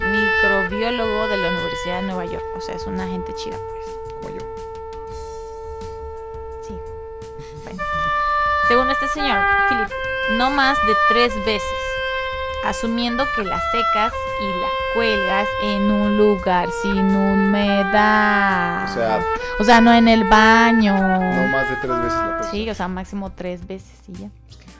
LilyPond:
\new Staff \with { instrumentName = "oboe" } { \time 4/4 \tempo 4 = 85 a'4 b'2 a'4~ | a'1~ | a'2. d''4~ | d''4 g'4 c''4 d''4 |
c''2~ c''8 d''8 e''4 | c''2.~ c''8 ais'8 | a'4 g'2 a'8 b'8~ | b'8 a'4 gis'16 fis'16 gis'4 e'4 | }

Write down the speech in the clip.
Microbiólogo de la Universidad de Nueva York. O sea, es una gente chida, pues. Como yo. Sí. Bueno. Según este señor, Philip, no más de tres veces. Asumiendo que la secas y la cuelgas en un lugar sin humedad. O sea- O sea, no en el baño. No más de tres veces la puedes Sí, o sea, máximo tres veces y ya.